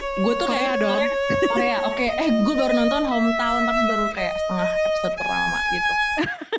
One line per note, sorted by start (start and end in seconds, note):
0.00 2.07 C#5
2.08 3.10 D#5
3.10 4.14 E5
4.16 5.17 D#5
5.17 6.20 G#5